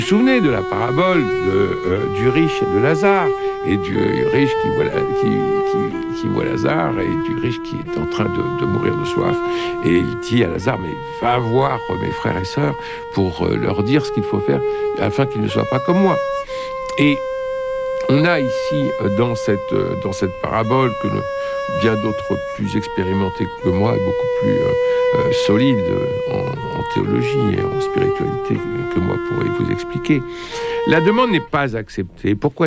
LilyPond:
\new Staff \with { instrumentName = "violin" } { \time 4/4 \tempo 4 = 61 fis'2 g'2 | a'4 g'4 e'2 | f'2~ f'8. ais'4~ ais'16~ | ais'4.~ ais'16 gis'2 cis''16~ |
cis''8. c''2.~ c''16~ | c''4 cis''2 ais'4 | b'2. ais'8 gis'8 | g'4 f'2 ais'4 | }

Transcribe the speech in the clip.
souvenez de la parabole de, euh, du riche et de Lazare, et du riche qui voit, qui, qui, qui, voit Lazare, et du riche qui est en train de, de, mourir de soif. Et il dit à Lazare, mais va voir mes frères et sœurs pour euh, leur dire ce qu'il faut faire afin qu'ils ne soient pas comme moi. Et on a ici, euh, dans cette, euh, dans cette parabole, que bien d'autres plus expérimentés que moi et beaucoup plus euh, solides en, théologie et en spiritualité que moi pourrais vous expliquer, la demande n'est pas acceptée. Pourquoi